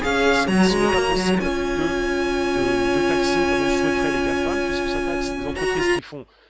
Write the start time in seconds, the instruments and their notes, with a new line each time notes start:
0.00 cello C#4, viola G#4, violin C#5 F5
0.46 cello F#3, viola F#4, violin A#5
0.70 cello G#3
0.94 cello A#3
1.15 cello F#3
1.38 cello C#4, viola F4, violin G#5
5.53 viola F#4, cello F#4, violin A#5
5.77 viola F4, cello F4